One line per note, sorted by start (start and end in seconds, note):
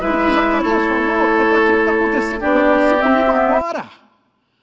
0.00 0.62 G#3
0.00 2.40 E4
0.00 0.60 B4
0.00 0.60 E5
0.61 2.43 A3
0.61 2.40 A4
0.61 2.41 C#5
2.40 3.02 B3
2.40 2.99 D4
2.40 3.60 G4
2.40 3.01 D5
2.99 3.29 C4
2.99 3.62 C4
2.99 3.61 E5
3.31 3.60 B3